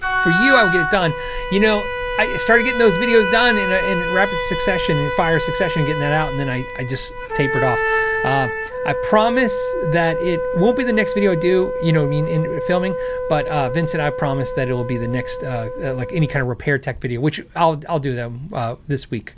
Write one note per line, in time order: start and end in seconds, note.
0.01 0.98 F#4
1.00 7.29 B4
7.29 8.70 A4
8.70 16.44 B4